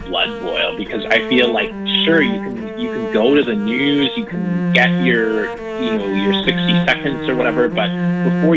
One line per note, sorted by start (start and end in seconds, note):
0.00 0.85 A#3
0.88 1.70 A3
1.70 2.56 G3
2.60 3.41 A3
3.41 4.26 A#3
4.31 5.14 F3
5.14 5.57 A#3
5.57 6.00 A3
6.00 6.43 G3
6.45 6.86 F3
6.86 7.70 D#3
7.70 8.55 F3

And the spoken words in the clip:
blood boil because I feel like sure you can you can go to the news, you can get your you know your 60 seconds or whatever, but before